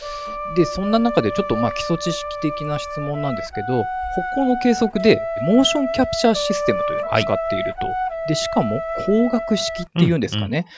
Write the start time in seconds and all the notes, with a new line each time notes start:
0.00 D5
3.13 E5
3.50 F#5
4.93 E5
6.33 D5
7.02 E5
7.75 F#5
8.09 E5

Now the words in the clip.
で、そんな中でちょっとまあ基礎知識的な質問なんですけど、歩行の計測でモーションキャプチャーシステムというのを使っていると。で、しかも光学式っていうんですかね。